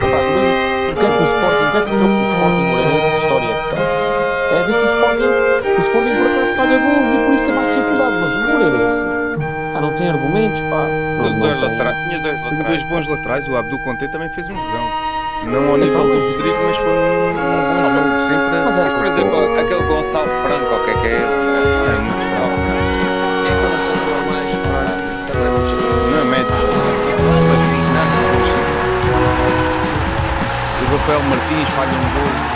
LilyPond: <<
  \new Staff \with { instrumentName = "oboe" } { \time 4/4 \tempo 4 = 64 dis''4 f''4 g''2 | f''2 g''2 | f''2 g''2~ | g''2.~ g''8 ais''8~ |
ais''8 dis''2 f''4.~ | f''8 cis''4 dis''4 f''4 fis''8~ | fis''2. dis''4~ | dis''4 cis''2 b'4 | }
  \new Staff \with { instrumentName = "violin" } { \time 4/4 c''4 d''4 dis''2~ | dis''4 d''8 c''8 ais'4 c''4~ | c''4 ais'2.~ | ais'1~ |
ais'8 gis'4 c''4 cis''4.~ | cis''4. b'8 ais'8 gis'4 ais'8~ | ais'2. fis'4 | gis'2 fis'2 | }
  \new Staff \with { instrumentName = "saxophone" } { \time 4/4 g'4 gis'4 ais'2 | c''4 ais'8 gis'8 g'8 f'8 dis'4~ | dis'4 d'4 dis'2~ | dis'1~ |
dis'4. gis'2~ gis'8~ | gis'4 fis'4. cis'4.~ | cis'2. b4~ | b2 ais4 dis'4 | }
  \new Staff \with { instrumentName = "double bass" } { \time 4/4 c'4 ais8 gis8 g8 f8 dis4 | gis4 ais4 dis'8 d'8 c'8 ais8 | gis4 ais4 dis2~ | dis2.~ dis8 dis'8~ |
dis'8 c'4 gis4 cis'4.~ | cis'8 ais4 b4 cis'4 fis8~ | fis2. b8 ais8 | gis8 fis8 e4 fis4 b,4 | }
>>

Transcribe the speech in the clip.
Epá, tu vês o, o que é que o Sporting, o que é que o jogo com o Sporting Moreirense, que história é que tem? É ver se o Sporting, o Sporting por acaso falha gols e por isso tem mais dificuldade, mas o Moreirense ah, não tem argumentos, pá. Não, não dois tem... Tinha dois Tem laterais. dois bons pá. laterais. O Abdul Conte também fez um jogão. Não ao nível mas- do Rodrigo, mas foi um, um bom Mas é- jogo. Sempre Mas, é, Mas, por exemplo, aquele Gonçalo Franco, o que é que é ele, André Franco? É muito Gonçalo. Franco. Esse- Em condições anormais, também vamos ser campeões. média. Vai ficar Não, não. O Rafael Martins falha um gol.